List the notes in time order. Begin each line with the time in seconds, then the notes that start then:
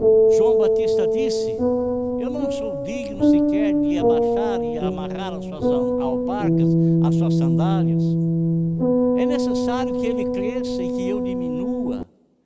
0.00 A3
1.58 B3
2.38 C#4
3.19 D4
4.00 A#3
4.80 F#3
5.61 B3
6.39 E3
8.79 B3